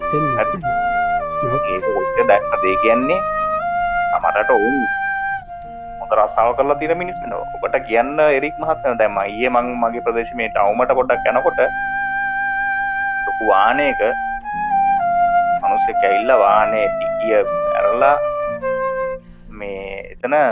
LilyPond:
\new Staff \with { instrumentName = "flute" } { \time 4/4 \tempo 4 = 100 d''4 f''4 d''4 c''4 | d''4 dis''4 f''4 g''4~ | g''4 f''2.~ | f''1~ |
f''2~ f''8 g''4.~ | g''1 | gis''8 g''8 f''4 g''8 f''8 e''4~ | e''4 d''2 c''4 | }